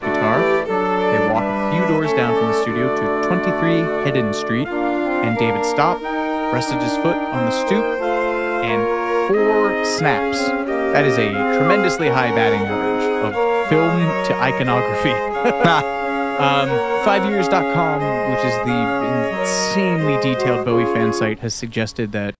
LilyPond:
<<
  \new Staff \with { instrumentName = "trumpet" } { \time 4/4 \tempo 4 = 90 d''4 a'8 d''8 e''4. d''8~ | d''2. f''4~ | f''4 g''2. | f''4 cis''4 dis''4 f''4 |
dis''4 f''4 fis''2 | f''4 dis''2 f''4~ | f''4 fis''4 f''4 dis''4 | f''8 dis''2~ dis''8 cis''4 | }
  \new Staff \with { instrumentName = "violin" } { \time 4/4 fis'8 g'8 a'4 b'4 a'4 | fis'2. f'4 | ais'2. c''4~ | c''4 ais'4 gis'2 |
g'4 gis'4 ais'4 gis'4 | cis''2 c''4 cis''4~ | cis''2. c''4 | cis''2 c''4 gis'4 | }
  \new Staff \with { instrumentName = "saxophone" } { \time 4/4 a4 d'2 cis'4 | a2. ais8 c'8 | d'4 dis'2. | f'2 dis'4 cis'8 c'8 |
ais4 c'4 cis'4 dis'4 | ais'8 gis'8 ais'4 gis'2~ | gis'4 ais'4 gis'2~ | gis'4 ais'4 gis'8 fis'8 f'4 | }
  \new Staff \with { instrumentName = "bassoon" } { \time 4/4 d8 e8 fis4 g4 a4 | d2. d'4 | ais4 dis'4 d'4 c'8 ais8 | a4 ais4 c'4 cis'4~ |
cis'4 c'4 ais4 c'4 | ais8 gis8 fis4 gis4 cis4 | cis'8 c'8 ais8 c'8 cis'4 gis4 | cis'4 fis4 gis4 cis4 | }
>>